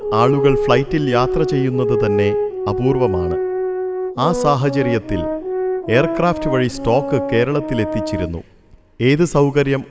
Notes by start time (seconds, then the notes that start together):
0.00 G#4
0.86 F#4
1.69 G#4
2.50 F#4
4.15 B3
4.58 C#4
5.00 D#4
5.41 F#4
5.82 E4
6.24 D#4
6.67 C#4
7.48 D#4